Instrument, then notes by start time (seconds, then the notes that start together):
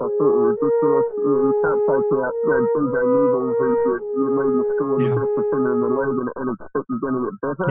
horn
0.00 G#4
0.56 A#4
1.09 G#4
2.25 A#4
2.83 B4
3.40 A#4
3.97 G#4